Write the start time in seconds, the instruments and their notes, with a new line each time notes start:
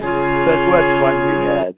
0.00 cello C#3, clarinet F4 C#5, oboe G#4